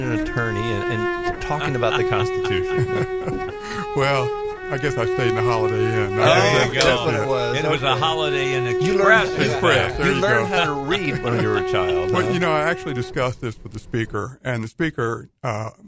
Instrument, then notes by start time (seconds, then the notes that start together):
cello
0.00 D#4
0.25 F4
1.34 F#4
3.49 G#4
4.56 F#4
6.70 G#4
7.79 F#4
9.93 G#4
10.96 F#4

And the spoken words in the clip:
an attorney and, and t- talking about the Constitution? well, I guess I stayed in the Holiday Inn. Oh, I there guess you that's go. what it was. It was a Holiday Inn You Express. learned, in Express. fact. There you you learned go. how to read when you were a child. Well, huh? you know, I actually discussed this with the speaker, and the speaker uh,